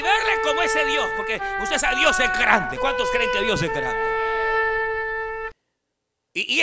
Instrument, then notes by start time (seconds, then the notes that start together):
oboe
0.00 A4
1.38 G4
1.83 F#4
2.76 B4
3.66 A4